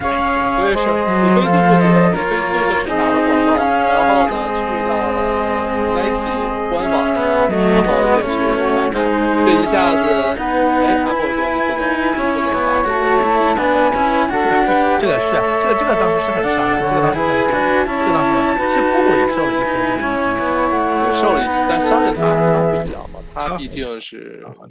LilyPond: <<
  \new Staff \with { instrumentName = "flute" } { \time 4/4 \tempo 4 = 84 f''4 dis''4 f''8 dis''8 cis''4 | dis''4 f''4 dis''2~ | dis''4. e''4 dis''4 cis''8~ | cis''8 c''4 e''4 fis''4 gis''8~ |
gis''2 a''4 gis''4 | fis''4 e''2 fis''4 | gis''4 a''2 gis''4~ | gis''4 fis''2 e''4 | }
  \new Staff \with { instrumentName = "saxophone" } { \time 4/4 cis''4 c''2 ais'4 | gis'1~ | gis'2~ gis'8 fis'4 e'8 | fis'8 gis'2 b'4.~ |
b'4 cis''2 b'4 | a'8 b'8 cis''2 d''8 cis''8 | b'4 cis''4 b'2 | cis''2 b'8 a'8 gis'4 | }
  \new Staff \with { instrumentName = "cello" } { \time 4/4 gis'2 a'4 f'4 | dis'4 cis'4 c'2~ | c'4. cis'8 b8 a8 b8 cis'8~ | cis'8 dis'4 cis'4 dis'4 e'8~ |
e'2 fis'8 e'8 d'8 e'8 | fis'8 g'8 a'2. | gis'8 fis'8 e'4 fis'4 e'4~ | e'2 dis'4 b4 | }
  \new Staff \with { instrumentName = "cello" } { \time 4/4 cis'4 gis8 fis8 f4 ais4 | c'4 cis'4 gis2~ | gis4. cis'4 fis8 gis8 a8~ | a8 gis4 cis'4 b4 e'8~ |
e'8 dis'8 cis'8 b8 a4 b8 cis'8 | d'4 a2 d'8 d8 | e'8 d'8 cis'4 dis'4 e'8 dis'8 | cis'8 b8 a4 b4 e4 | }
>>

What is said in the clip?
哎对所以说你 Facebook 不行啊，你 Facebook 是打了广告，然后呢去掉了 Nike 官网，然后再去买卖，这一下子，哎，Apple 说你不能，你不能把这个信息传回来。这个是这个这个当时是很伤呀，这个当时很很这个当时很，其实 Google 也受了一些这个影影响的。呃，受了一些，但相对它它不一样嘛，它毕竟是